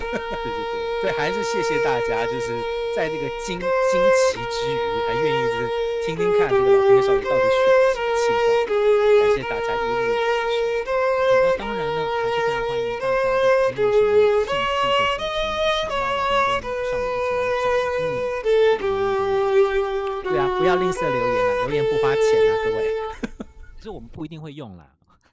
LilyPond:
\new Staff \with { instrumentName = "violin" } { \time 4/4 \tempo 4 = 83 ais'1~ | ais'4 c''4 ais'2~ | ais'8 gis'8 g'4 c''4 ais'4 | gis'4 ais'2 c''4 |
ais'2 c''4 gis'4 | cis''4 dis''4 cis''4 b'4~ | b'4. a'8 g'2 | fis'4 b'4 a'2 | }